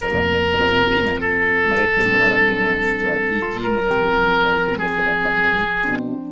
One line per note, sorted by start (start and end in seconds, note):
0.01 1.20 A#4
1.20 3.60 A4
3.62 4.78 A#4
4.78 5.98 G#4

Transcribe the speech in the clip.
wasallam dan kepada orang yang beriman. Mereka berharap dengan strategi menyembunyikan itu mereka dapat menipu